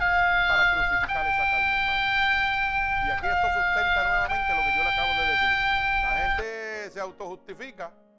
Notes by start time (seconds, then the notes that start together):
0.00 F5
1.08 G5
3.22 F5
4.28 G5